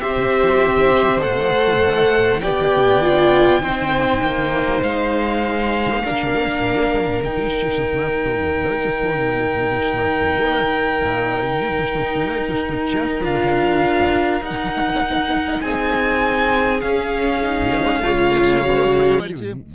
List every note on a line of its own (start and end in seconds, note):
0.00 1.21 C4
0.00 1.20 G4
0.00 2.41 C5
0.00 1.20 E5
1.20 2.41 A3
1.20 2.40 A4
1.20 2.40 F#5
2.40 3.62 B3
2.40 3.02 G4
2.40 3.61 D5
2.40 4.80 G5
3.02 3.61 F4
3.61 4.21 C4
3.61 6.01 D#4
3.61 6.02 C5
4.21 4.81 A#3
4.82 6.02 G#3
4.82 7.23 F5
6.04 7.22 A#3
6.04 7.24 D4
6.04 15.61 A#4
7.22 12.01 D#3
7.22 13.22 D#4
7.22 13.23 G5
12.01 13.21 D#4
13.22 14.40 D4
13.22 14.42 F4
13.22 14.44 F5
14.40 15.60 D#4
14.40 16.81 D#4
14.40 15.61 F#5
15.61 16.82 C4
15.61 18.01 G#4
15.61 16.80 G#5
16.80 17.41 C#4
16.80 18.02 C#4
16.80 19.20 F5
17.42 18.02 D#4
18.03 19.20 C#3
18.03 18.63 F4
18.03 19.20 C#5
18.63 19.20 F#4